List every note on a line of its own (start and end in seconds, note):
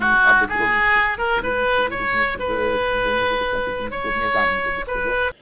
0.00 0.47 F#4
0.48 1.17 G#4
1.17 1.41 A#4
1.43 1.90 B4
1.90 2.38 C#5
2.39 3.90 B4
3.90 4.85 C#5
4.87 5.32 B4